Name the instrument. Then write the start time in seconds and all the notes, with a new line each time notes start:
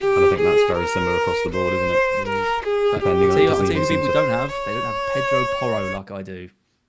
violin
0.00 G4
0.37 G#4
0.74 A#4
1.52 C5
2.25 A#4
2.64 G#4
3.00 G4
3.74 C5
4.48 C#5